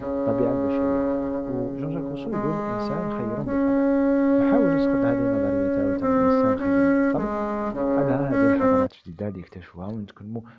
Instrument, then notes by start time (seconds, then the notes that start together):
bassoon
0.00 C#3
2.31 G#3
3.44 C#4
6.00 C4
6.58 C#4
7.16 G#3
7.73 C#3
8.29 C#4
8.58 C4